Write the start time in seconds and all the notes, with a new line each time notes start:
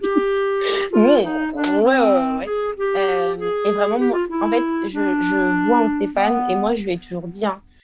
0.00 G4
0.90 F4
1.21 D#4
1.53 D4
1.81 C4
2.43 G#4
2.77 G4
3.37 G#4
3.98 G4
4.11 F4
4.28 E4
4.91 D4
6.13 B3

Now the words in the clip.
ouais, ouais, ouais. Euh, et vraiment, en fait, je, je, vois en Stéphane, et moi, je lui ai toujours dit, hein,